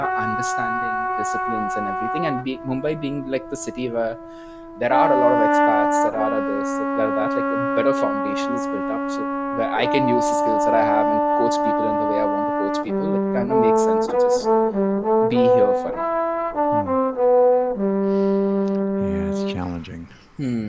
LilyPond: \new Staff \with { instrumentName = "trombone" } { \time 4/4 \tempo 4 = 98 fis'1 | e'1 | d'2 cis'2~ | cis'1 |
d'1~ | d'4 g4 a4 b8 a8 | g8 a8 b4 e'4 d'8 c'8 | b4 g2. | }